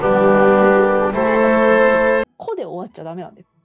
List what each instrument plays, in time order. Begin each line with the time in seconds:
0.00 double bass G3, trombone B3, oboe D4, violin G4
1.12 double bass A3, trombone E4, oboe A4, violin C5